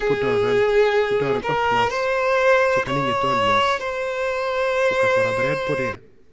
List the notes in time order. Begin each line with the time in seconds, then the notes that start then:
0.00 G#4
1.42 A#4
1.90 C5
2.86 C#5
3.79 C5